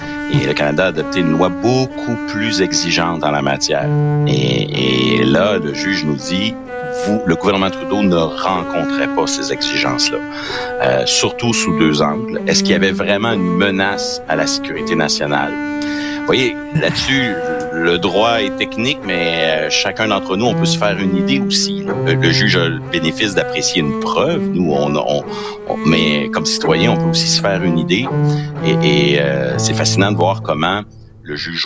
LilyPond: \new Staff \with { instrumentName = "double bass" } { \time 4/4 \tempo 4 = 63 d'4 cis'4 d'2 | d4 a4 d'8 c'8 b4 | c'4 cis'4 d'4 b4 | a4 g4 a8 b8 cis'8 a8 |
d'2 b4 c'4 | b4 c'8 e8 g4 c4 | c'8 b8 a8 g8 fis8 gis8 a4 | e4 f8 d8 e4 a,4 | }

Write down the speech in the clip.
et le Canada a adopté une loi beaucoup plus exigeante en la matière. Et, là, le juge nous dit vous, le gouvernement Trudeau ne rencontrait pas ces exigences-là, euh, surtout sous deux angles. Est-ce qu'il y avait vraiment une menace à la sécurité nationale? Vous voyez, là-dessus, le droit est technique, mais euh, chacun d'entre nous, on peut se faire une idée aussi. Le, juge a le bénéfice d'apprécier une preuve. Nous, on, on, mais comme citoyen, on peut aussi se faire une idée. Et, euh, c'est fascinant de voir comment le juge